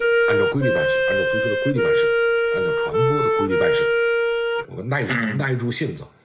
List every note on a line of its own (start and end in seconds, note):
0.00 0.55 A#4
0.60 1.75 C5
1.75 2.91 A#4
2.91 3.48 A4
3.48 4.64 A#4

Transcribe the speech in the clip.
按照规律办事，按照足球的规律办事，按照传播的规律办事，我们耐住耐住性子。